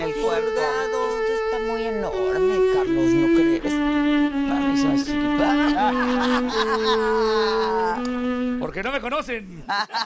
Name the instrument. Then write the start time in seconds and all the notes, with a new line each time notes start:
viola
0.00 A4
2.12 F#4
2.86 E4
3.63 D4
4.30 C#4
5.07 D4
5.78 B3
6.52 A3
7.94 B3